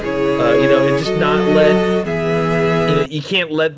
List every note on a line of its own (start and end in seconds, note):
0.00 1.04 C#3
0.00 1.03 E4
0.00 1.02 G#4
0.00 1.02 C#5
1.02 2.04 F#3
1.02 2.03 F#4
1.02 2.05 A4
1.02 2.03 D#5
2.03 3.06 E3
2.03 3.05 B3
2.03 3.06 G#4
2.03 3.06 E5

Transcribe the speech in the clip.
uh, you know, and just not let you know, you can't let.